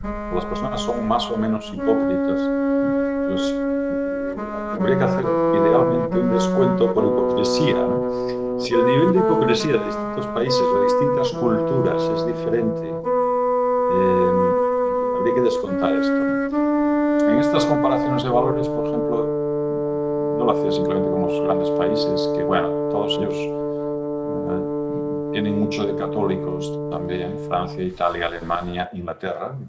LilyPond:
\new Staff \with { instrumentName = "bassoon" } { \time 4/4 \tempo 4 = 69 gis2 cis'2~ | cis'4 gis8 fis8 e4 fis4 | b,2 b8 a8 gis4 | b4 e2 b4~ |
b2 cis'4 d'4~ | d'4 d2.~ | d1~ | d1 | }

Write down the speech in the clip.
o las personas son más o menos hipócritas, pues eh, habría que hacer idealmente un descuento por hipocresía. Si el nivel de hipocresía de distintos países o de distintas culturas es diferente, eh, habría que descontar esto. ¿no? En estas comparaciones de valores, por ejemplo, yo lo hacía simplemente con los grandes países, que bueno, todos ellos eh, tienen mucho de católicos también, Francia, Italia, Alemania, Inglaterra.